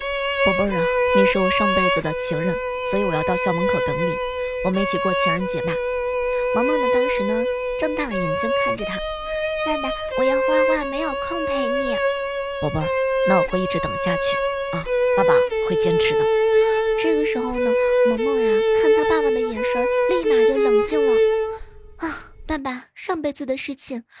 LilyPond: \new Staff \with { instrumentName = "violin" } { \time 4/4 \tempo 4 = 89 cis''4 b'4 cis''4 b'4~ | b'2. cis''4 | b'1 | cis''4 dis''2 c''4 |
cis''2. c''4 | cis''2 b'4 a'4~ | a'2 b'4 a'4~ | a'4 b'4 a'8 gis'8 a'4 | }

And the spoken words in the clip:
宝贝儿啊。你是我上辈子的情人，所以我要到校门口等你，我们一起过情人节吧。萌萌呢，当时呢，睁大了眼睛看着他，爸爸，我要画画，没有空陪你。宝贝儿，那我会一直等下去啊，爸爸会坚持的。这个时候呢，萌萌呀，看他爸爸的眼神，立马就冷静了。啊，爸爸，上辈子的事情，